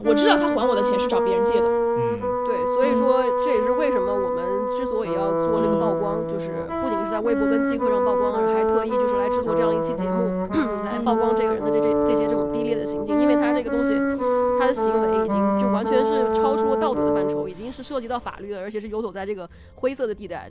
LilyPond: \new Staff \with { instrumentName = "bassoon" } { \time 4/4 \tempo 4 = 110 d'4 b4 ais2 | b1~ | b4~ b16 e2~ e8.~ | e16 e'4 cis'4 b4 a8.~ |
a16 b4 e4 fis4 gis8.~ | gis16 a4 d2~ d8. | d'4 cis'4 b4 a4 | g4 a2 d4 | }